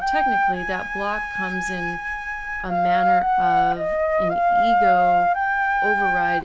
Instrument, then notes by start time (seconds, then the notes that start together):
flute
0.00 G5
0.53 G#5
2.68 F5
3.20 F#5
3.76 D#5
4.29 F5
5.34 G5